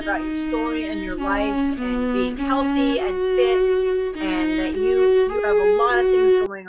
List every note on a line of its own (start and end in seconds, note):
0.00 1.18 D#4
1.18 1.77 C#4
1.77 2.36 B3
2.38 2.96 C#4
2.96 4.14 F#4
4.14 4.73 D#4
4.74 5.29 F#4
5.29 5.88 G#4
5.89 6.46 F#4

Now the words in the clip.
about your story and your life and being healthy and fit and that you you have a lot of things going